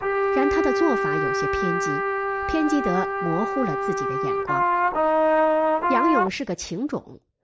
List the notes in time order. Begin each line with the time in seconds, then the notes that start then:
0.01 G4
4.47 F4
4.94 D#4
5.81 F4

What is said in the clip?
然她的做法有些偏激，偏激得模糊了自己的眼光。杨勇是个情种，